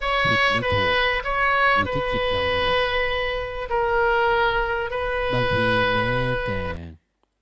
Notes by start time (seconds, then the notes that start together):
0.00 C#5
0.61 B4
1.24 C#5
1.85 B4
3.69 A#4
4.90 B4